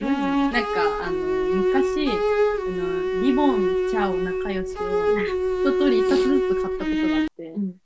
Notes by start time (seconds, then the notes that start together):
0.01 C#4
0.52 G#4
1.04 F#4
2.06 G#4
2.57 F#4
4.75 G#4
5.27 F#4
6.79 D#4